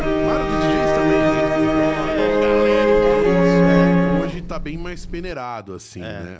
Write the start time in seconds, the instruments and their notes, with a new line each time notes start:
0.00 cello D#3, viola D#4, violin G4 D#5
2.16 cello G#3, violin G#4 C5
3.23 cello F3, viola C#4, violin C#5